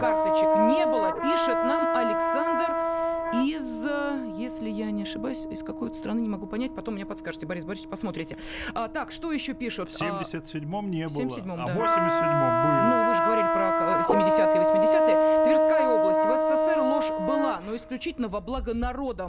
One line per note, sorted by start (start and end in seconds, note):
0.00 1.15 D#4
1.15 3.45 E4
3.45 11.78 D#4
11.78 14.09 E4
14.11 17.57 D#4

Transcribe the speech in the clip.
карточек не было, пишет нам Александр из, если я не ошибаюсь, из какой-то страны, не могу понять, потом мне подскажете, Борис Борисович, посмотрите. А, так, что еще пишут? В 77-м не было, 77 а в 87-м были. Ну, вы же говорили про 70-е и 80-е. Тверская область. В СССР ложь была, но исключительно во благо народа.